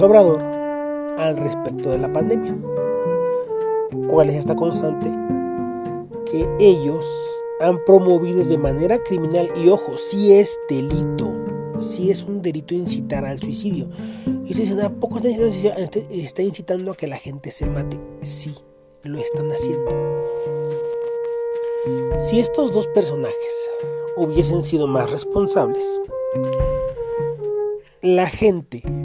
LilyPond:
\new Staff \with { instrumentName = "horn" } { \time 4/4 \tempo 4 = 69 d'4. e'8 fis'4 b'4 | a'8 g'8 f'2 ais'4~ | ais'1~ | ais'2 c''2~ |
c''1~ | c''2 ais'2~ | ais'1~ | ais'8 gis'8 g'4 c''4 ais'8 gis'8 | }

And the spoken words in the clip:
Obrador al respecto de la pandemia. ¿Cuál es esta constante? Que ellos han promovido de manera criminal, y ojo, si es delito, si es un delito incitar al suicidio. Y ustedes dicen, ¿a poco está incitando a que la gente se mate? Sí, lo están haciendo. Si estos dos personajes hubiesen sido más responsables, la gente